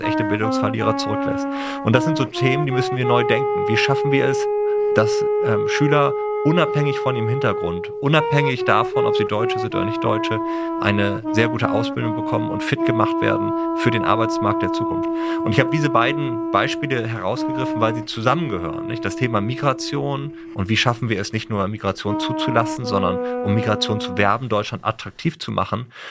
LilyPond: \new Staff \with { instrumentName = "saxophone" } { \time 4/4 \tempo 4 = 79 dis'8 c'8 cis'4. dis'8 f'8 fis'8 | gis'1~ | gis'2~ gis'8. ais'8 fis'8 gis'16~ | gis'16 fis'8 e'2 dis'8 cis'8 dis'16~ |
dis'8. e'2.~ e'16~ | e'2~ e'8. dis'4 e'16~ | e'1~ | e'4 dis'4 b2 | }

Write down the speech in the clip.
echte Bildungsverlierer zurücklässt. Und das sind so Themen, die müssen wir neu denken. Wie schaffen wir es, dass ähm, Schüler unabhängig von ihrem Hintergrund, unabhängig davon, ob sie Deutsche sind oder nicht Deutsche, eine sehr gute Ausbildung bekommen und fit gemacht werden für den Arbeitsmarkt der Zukunft. Und ich habe diese beiden Beispiele herausgegriffen, weil sie zusammengehören. Nicht? Das Thema Migration und wie schaffen wir es nicht nur Migration zuzulassen, sondern um Migration zu werben, Deutschland attraktiv zu machen.